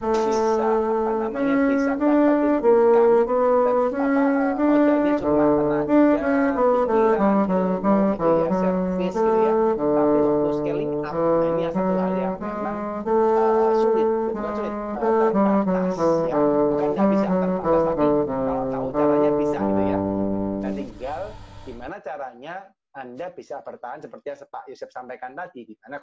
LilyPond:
\new Staff \with { instrumentName = "bassoon" } { \time 4/4 \tempo 4 = 92 a2 cis'4 d'4 | ais4 b4 cis'4 d'4 | d4 d'8 cis'8 b8 a8 g8 fis8 | g8 e8 fis4 a4 d4~ |
d4 e4 fis4 gis4 | a2 gis4 a8 g8 | fis8 e8 d4 g8 fis8 e8 d8 | c4 d4 g,2 | }